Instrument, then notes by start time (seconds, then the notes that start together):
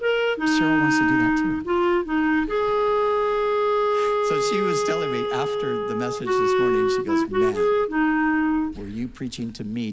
clarinet
0.00 A#4
0.37 D#4
1.65 F4
2.05 D#4
2.47 G#4
6.24 F#4
7.05 E4
7.30 F#4
7.52 G#4
7.88 D#4